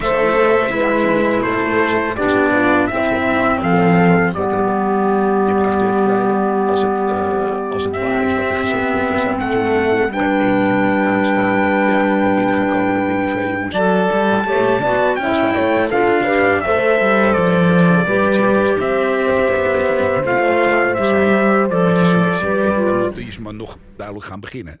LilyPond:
<<
  \new Staff \with { instrumentName = "trumpet" } { \time 4/4 \tempo 4 = 83 e''2 c''4 d''4 | e''4 f''4 d''2~ | d''2. e''4~ | e''4 fis''4 g''2~ |
g''2. a''4~ | a''4 g''4 f''4 e''4 | d''2 e''2 | f''4 e''4 d''2 | }
  \new Staff \with { instrumentName = "horn" } { \time 4/4 c''4 b'4 a'4 g'8 f'8 | e'4 a'4 g'2~ | g'1~ | g'4 a'4 b'2~ |
b'2. d''4 | cis''8 d''8 e''8 cis''8 a'8 b'8 c''4~ | c''4 b'4 c''2~ | c''2. b'4 | }
  \new Staff \with { instrumentName = "clarinet" } { \time 4/4 a'4 e'2 d'4 | c'2 b2~ | b2. c'4~ | c'2 d'2~ |
d'2. a'4 | g'8 fis'8 e'4 f'8 g'8 a'4~ | a'4 g'2. | f'4 g'4 a'4 g'8 f'8 | }
  \new Staff \with { instrumentName = "cello" } { \time 4/4 a4 gis4 a4 b4 | c'4 f4 g2~ | g2. c'4 | b4 a4 g2~ |
g2. fis8 g8 | a8 b8 cis'8 a8 d'4 a8 g8 | f4 g4 c'4 b4 | a4 g4 f4 g4 | }
>>